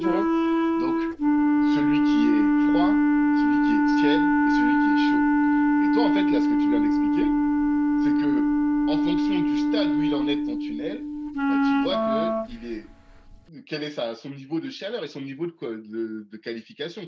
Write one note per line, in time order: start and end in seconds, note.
0.00 1.13 E4
1.18 11.34 D4
11.34 11.89 C#4
11.89 12.45 A3